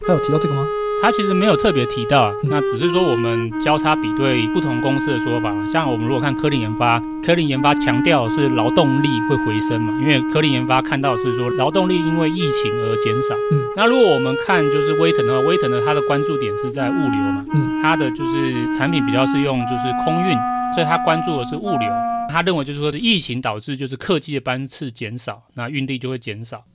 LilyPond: \new Staff \with { instrumentName = "clarinet" } { \time 4/4 \tempo 4 = 86 gis'2.~ gis'8 g'8 | f'4 dis'2.~ | dis'2~ dis'8. d'4 dis'16~ | dis'2.~ dis'8. fis'16~ |
fis'8. dis'4 gis'2 ais'16~ | ais'8. gis'2.~ gis'16 | cis'4 dis'4 e'8 dis'8 cis'4 | b2. ais4 | }